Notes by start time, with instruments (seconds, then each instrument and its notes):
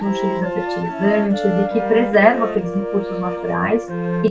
0.00 cello E4, horn G4 C5, flute A#5
0.42 horn F4, cello F4, flute A5
0.64 horn D5
0.86 cello C#4, horn E4 E5
1.27 cello D4, horn A4 D5, flute F5
1.70 cello G3, horn A#4
2.14 cello A3, horn F4 C5, flute D#5
2.56 cello A#3, horn A#4, flute D5
3.88 cello F3, horn A4, flute C5